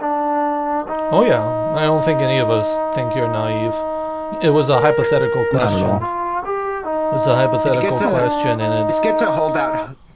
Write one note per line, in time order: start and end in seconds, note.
0.00 0.86 D4
0.88 4.71 D#4
4.71 5.57 A#4
5.59 6.00 D#4
6.00 6.43 F4
6.44 6.84 G4
6.84 8.13 D#4
8.19 8.59 D4
8.59 9.86 D#4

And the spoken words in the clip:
Oh yeah, I don't think any of us think you're naive. It was a hypothetical question. Not at question. all. It's a hypothetical to- question, and It's it's good to hold out.